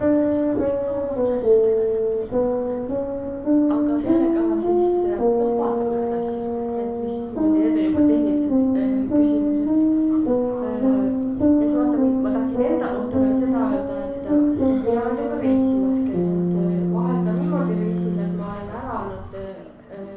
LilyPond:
\new Staff \with { instrumentName = "tuba" } { \time 4/4 \tempo 4 = 104 d'4 cis'4 b8 a4. | b4 cis'4 d'4 e'4 | f'4 ais2.~ | ais8. dis'4 d'4 c'4 d'16~ |
d'8. dis'4 b4 c'4 d'16~ | d'8. c'4 b4 c'4 cis'16~ | cis'8. d'8 c'8 ais4 c'4~ c'16 | f1 | }